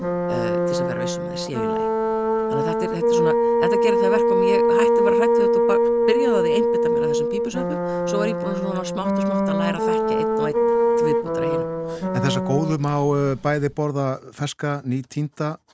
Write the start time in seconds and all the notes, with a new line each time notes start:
0.00 F3
1.52 A3
2.98 A#3
7.53 F3
9.01 G3
9.75 A3
10.52 A#3
11.22 E3
12.00 F#3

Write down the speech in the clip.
til þess að vera vissum að þið séu í lagi. Þannig að þetta, er, þetta, er svona, þetta gerir það verkum, ég hætti að vera hrætt við þetta og bara byrjaði að því einbytta mér að þessum pípusveppum, svo var ég búin svona smátt og smátt að læra að þekka einn og einn til viðbútara hinum. En þessa góðum á uh, bæði borða ferska, nýtínda,